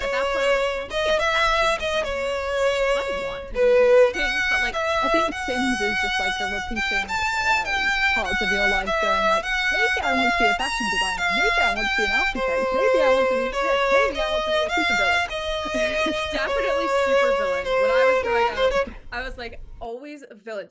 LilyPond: \new Staff \with { instrumentName = "violin" } { \time 4/4 \tempo 4 = 102 cis''4. dis''8 e''4 dis''8 cis''8~ | cis''2 b'4 fis''4 | e''4 fis''2~ fis''8 g''8 | a''4 g''4 fis''4 e''4 |
fis''4 f''4 ais''4 f''4 | g''4 c''2 cis''4 | dis''4 f''4 dis''2 | cis''2 c''4 ais'8 c''16 cis''16 | }